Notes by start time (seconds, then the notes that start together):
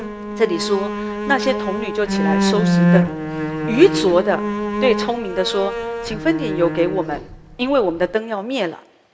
0.00 G#3
2.07 G3
2.55 F3
3.05 D#3
4.10 G#3
5.09 A#3
6.11 D#3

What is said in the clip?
这里说那些童女就起来收拾灯，愚拙的对聪明的说：“请分点油给我们，因为我们的灯要灭了。”